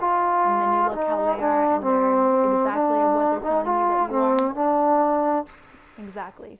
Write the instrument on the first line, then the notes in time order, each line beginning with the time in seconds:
trombone
0.00 F4
0.92 D#4
1.38 D4
1.81 C4
2.72 D4
3.43 D#4
3.64 F4
4.09 C4
4.55 D4